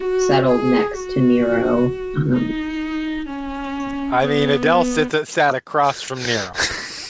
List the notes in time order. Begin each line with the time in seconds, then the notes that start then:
0.00 F#4
0.48 G#4
0.93 F#4
2.33 D#4
3.26 C#4
4.21 B3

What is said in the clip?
settle next to Nero. Um, I mean, Adele sits at sat across from Nero.